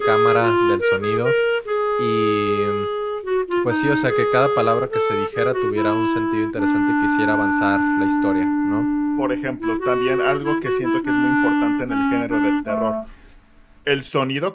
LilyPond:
\new Staff \with { instrumentName = "clarinet" } { \time 4/4 \tempo 4 = 147 gis'4 f'4 ais'8 gis'8 ais'4 | gis'1 | fis'8 f'8 dis'4 gis'2 | a'4 gis'8 fis'8 e'2 |
d'1~ | d'2.~ d'8 e'8 | fis'4. e'8 fis'8 e'8 d'4~ | d'4 cis'4 d'4 a4 | }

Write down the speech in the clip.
cámara, del sonido y... Pues sí, o sea, que cada palabra que se dijera tuviera un sentido interesante y quisiera avanzar la historia, ¿no? por ejemplo, también algo que siento que es muy importante en el género del terror. El sonido,